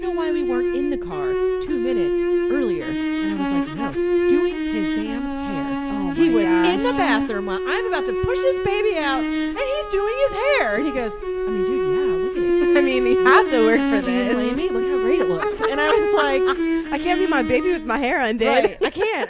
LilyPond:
\new Staff \with { instrumentName = "viola" } { \time 4/4 \tempo 4 = 107 f'2 fis'4 f'4~ | f'4 dis'4 cis'8 dis'16 cis'16 f'4 | dis'4 cis'2 e'4 | cis'4 fis'2. |
dis'4 gis'2. | fis'2 f'4 fis'4 | dis'8 cis'8 b4 fis'4. gis'16 a'16 | gis'4 fis'8 e'8 dis'2 | }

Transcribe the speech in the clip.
know why we weren't in the car two minutes earlier? And I was like, no, doing his damn hair. Oh He was gosh. in the bathroom while I'm about to push this baby out and he's doing his hair. And he goes, I mean, dude, yeah, look at it. I mean, you have to work for Do you this. blame me? Look how great it looks. And I was like, I can't be my baby with my hair undid. right, I can't.